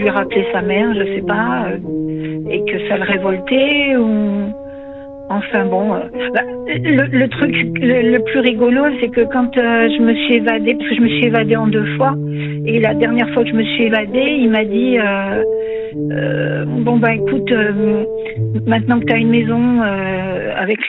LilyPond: \new Staff \with { instrumentName = "tuba" } { \time 4/4 \tempo 4 = 98 c'8 ais8 gis8 g8 f4 dis4 | gis4 cis'2.~ | cis'4 ais4 b4 b,4 | e4 a4 b4 cis'4 |
d'2 d2~ | d4 d'4. cis'8 b8 a8 | g4 a4 d2 | g4 a4 a,4 d4 | }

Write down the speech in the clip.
lui rappelais sa mère, je ne sais pas, et que ça le révoltait ou Enfin bon, euh, bah, le, truc le, plus rigolo, c'est que quand euh, je me suis évadée, parce que je me suis évadée en deux fois, et la dernière fois que je me suis évadée, il m'a dit euh, Bon, bah écoute, maintenant que tu as une maison avec